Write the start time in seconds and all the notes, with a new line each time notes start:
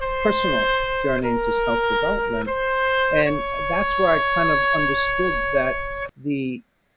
0.00 C5
1.23 A#4
2.46 C5
3.24 C#5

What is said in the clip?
personal journey into self development and that's where I kind of understood that the